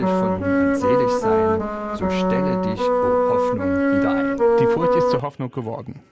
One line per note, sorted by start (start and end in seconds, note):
0.00 0.39 F#3
0.39 0.79 C#4
0.80 1.20 B3
1.21 1.58 A3
1.58 1.98 G#3
2.00 2.76 F#3
2.76 3.56 B3
3.57 4.37 C#4
4.38 4.78 A#3
4.78 5.18 B3